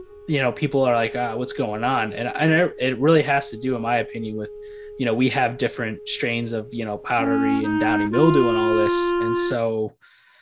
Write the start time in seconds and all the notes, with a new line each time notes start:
0.00 G#4
7.18 C#4
7.61 D#4
8.10 F4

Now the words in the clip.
you know, people are like, ah, what's going on? And, and it really has to do, in my opinion, with, you know, we have different strains of, you know, powdery and downy mildew and all this. And so,